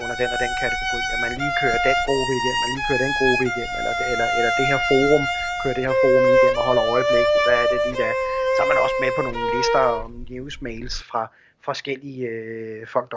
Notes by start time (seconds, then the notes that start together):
0.00 F#5
1.39 F5
2.07 A#5
2.76 G#5
3.45 F5
5.88 C5
6.54 D5
7.94 C5
9.33 A#4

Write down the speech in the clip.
under den og den kategori, at man lige kører den gruppe igennem, man lige kører den gruppe igennem, eller, eller, eller det her forum, kører det her forum lige igennem og holder øjeblik, hvad er det lige der, så er man også med på nogle lister om newsmails fra forskellige øh, folk, der